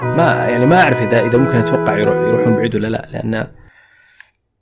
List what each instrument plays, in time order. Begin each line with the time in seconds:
0.00 tuba B2, trombone D#4, horn F#4, trumpet B4
1.33 tuba E3, trombone E4, horn G#4
1.99 trombone B3, horn F#4
2.31 tuba D#3